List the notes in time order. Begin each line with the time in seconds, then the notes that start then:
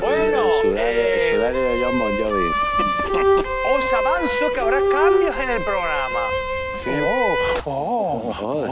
0.00 A4
0.77 A#4
1.53 C5
2.30 D5
3.08 G4
3.44 C5
4.18 B4
4.60 G4
5.32 C5
6.83 B4